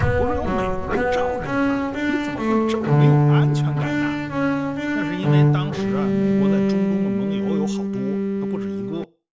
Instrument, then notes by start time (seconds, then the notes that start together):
double bass
0.00 B3
0.45 F#3
0.96 B3
1.45 C#4
1.94 D4
2.38 A3
2.86 D3
3.83 D4
4.30 C#4
4.76 D4
5.23 D3
5.75 G3